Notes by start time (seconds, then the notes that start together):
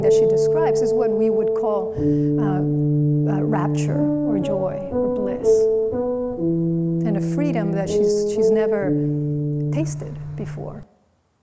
0.00 A3
1.97 D3
3.91 D4
4.41 C#4
4.91 B3
5.42 A3
5.92 B3
6.37 E3
7.87 G#3
8.35 A3
8.81 D3